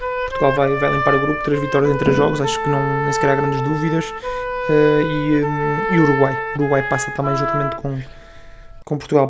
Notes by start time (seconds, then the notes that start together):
0.00 B4
0.30 C5
0.60 D5
1.52 C5
1.83 B4
2.42 A4
4.22 B4
5.41 A4
6.59 G#4
7.22 E4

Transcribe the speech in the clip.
Portugal vai, vai limpar o grupo, três vitórias em três jogos, acho que não, nem sequer há grandes dúvidas. Uh, e, um, e Uruguai. O Uruguai passa também juntamente com, com Portugal.